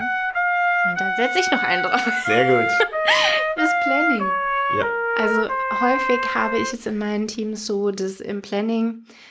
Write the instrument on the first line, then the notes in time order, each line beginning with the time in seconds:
trumpet
0.00 F#5
0.34 F5
0.95 F#5
2.24 F5
2.91 D#5
3.56 F5
4.19 C#5
4.82 A#4
5.48 C5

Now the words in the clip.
Mhm. Und dann setze ich noch einen drauf. Sehr gut. das Planning. Ja. Also häufig habe ich es in meinen Teams so, dass im Planning